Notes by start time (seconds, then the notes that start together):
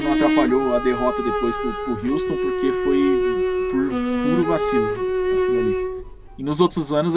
0.00 D#4
0.48 G#4
2.08 F#4
3.90 B3
4.43 G#4
4.95 F#4